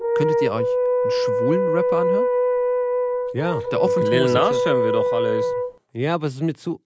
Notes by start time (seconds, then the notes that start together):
0.00 A#4
0.55 B4
3.37 A#4
3.63 B4